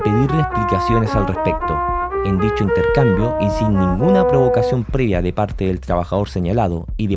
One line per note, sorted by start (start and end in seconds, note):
0.00 0.27 G#4
0.27 0.51 F#4
0.51 1.04 F4
1.06 1.33 C#4
1.35 1.60 D#4
1.60 2.10 F4
2.10 2.37 G4
2.38 2.65 G#4
2.67 3.19 A#4
3.19 3.73 D#4
3.73 3.98 C#4
3.98 4.78 B3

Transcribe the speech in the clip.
pedirle explicaciones al respecto. En dicho intercambio, y sin ninguna provocación previa de parte del trabajador señalado, y de